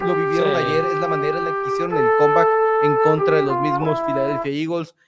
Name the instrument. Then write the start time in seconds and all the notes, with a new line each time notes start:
trombone
0.00 G4
1.91 A4
3.17 G4
3.48 F4
3.84 E4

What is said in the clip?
Lo vivieron ayer, es la manera en la que hicieron el comeback en contra de los mismos Philadelphia Eagles.